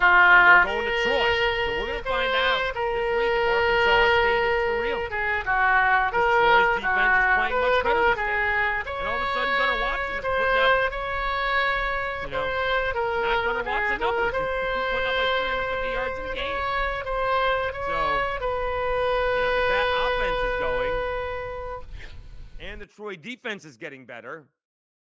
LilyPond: \new Staff \with { instrumentName = "oboe" } { \time 4/4 \tempo 4 = 88 f'4 ais'2 c''4 | ais'2.~ ais'8 gis'8 | fis'4 ais'4 fis'4 b'8 ais'8 | gis'4 cis''2 c''4 |
cis''2 c''4 ais'4 | gis'8 ais'8 c''2. | cis''4 c''4 cis''4 b'4~ | b'1 | }